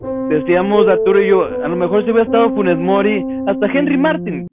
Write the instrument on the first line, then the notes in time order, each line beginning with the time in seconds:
tuba
0.02 C4
0.72 A3
1.48 B3
2.25 C4
3.73 F3